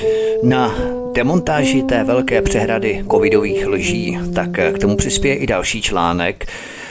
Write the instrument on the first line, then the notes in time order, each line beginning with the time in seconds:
tuba
0.00 A3
0.75 B3
1.56 C4
2.28 G3
3.08 A3
3.47 G3
3.84 F3
4.59 G3